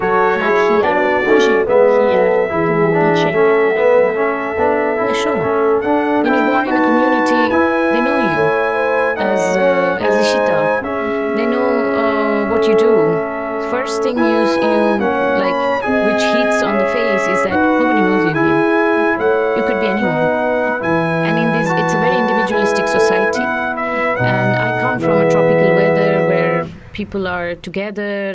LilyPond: <<
  \new Staff \with { instrumentName = "trumpet" } { \time 4/4 \tempo 4 = 72 cis''4 d''4 e''2~ | e''2. fis''8 g''8 | a''4 gis''2 fis''4 | gis''4 e''2.~ |
e''4 gis''4 fis''8 b''8 gis''4 | e''4 fis''4 gis''4 fis''4~ | fis''4 gis''4 a''4 gis''4 | fis''8 e''8 fis''4 e''2 | }
  \new Staff \with { instrumentName = "horn" } { \time 4/4 a'8 gis'8 fis'4 b'8 a'8 gis'4 | a'8 b'8 a'2. | b'2 cis''8 c''8 cis''4 | c''4 gis'2 a'4~ |
a'4 b'4 cis''4 dis''4 | cis''4 b'8 a'8 gis'4 cis''4 | b'1~ | b'4. a'8 gis'2 | }
  \new Staff \with { instrumentName = "trombone" } { \time 4/4 fis'8 e'8 d'8 cis'8 b4 e'8 d'8 | cis'8 b8 cis'8 d'8 e'8 cis'8 d'8 e'8 | fis'4 e'2 dis'8 cis'8 | dis'4 cis'2.~ |
cis'4 e'8 dis'8 cis'4 gis'4~ | gis'4 fis'4 e'2 | dis'4 e'4 fis'4 e'4~ | e'4 dis'4 b2 | }
  \new Staff \with { instrumentName = "tuba" } { \time 4/4 fis4 b8 a8 gis8 fis8 e4 | a4. b8 cis'8 a8 d'4 | dis'4 e'4 a2 | gis4 cis'2 a4~ |
a4 e'4 ais4 c'4 | cis'4 dis'4 e'4 a4 | b4 e4. fis8 gis8 a8 | b4 b,4 e2 | }
>>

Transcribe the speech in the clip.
had here or push you here to be shaped like now? Yeah, sure. when you're born in a community, they know you as uh, as Ishita. Okay. They know uh, what you do. Okay. First thing you you like, which hits on the face, is that nobody knows you here. Okay. You could be anyone. Uh-huh. And in this, it's a very individualistic society. Okay. And I come from a tropical weather where people are together,